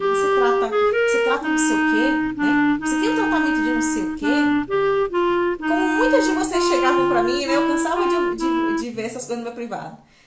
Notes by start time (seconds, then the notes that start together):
0.00 G4
0.69 G#4
0.92 A#4
1.41 D#4
2.35 D4
2.79 D#4
4.19 D4
4.67 G4
5.10 F4
5.59 D#4
6.50 F4
7.43 E4
7.93 F4
8.36 E4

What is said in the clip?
Você trata, você trata não sei o quê, né? Você tem um tratamento de não sei o quê. Como muitas de vocês chegavam para mim, né? Eu cansava de, de, de ver essas coisas no meu privado.